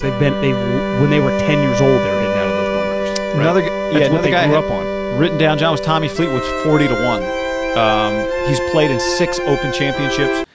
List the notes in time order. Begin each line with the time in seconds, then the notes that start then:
0.00 G3 G4 B4 D5
6.15 D#4 C5 E5
6.69 F5
7.20 E4 G5
8.28 F4 A5
9.37 G5
9.92 E4 G4